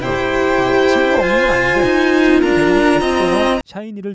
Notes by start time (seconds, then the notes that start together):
0.00 E4 G4 C5 G5
1.20 F4 G#5
1.82 D#4
2.40 D4 A#4 A#5
3.00 C4 D#5